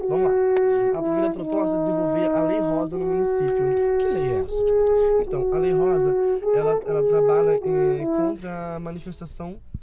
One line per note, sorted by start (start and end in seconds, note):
0.00 0.96 F#4
0.96 1.35 E4
1.37 2.91 D#4
2.91 4.47 F#4
4.47 5.25 G#4
5.27 6.42 F#4
6.42 6.61 G#4
6.61 6.81 A4
6.84 7.61 G#4
7.61 7.98 F#4
7.98 8.37 E4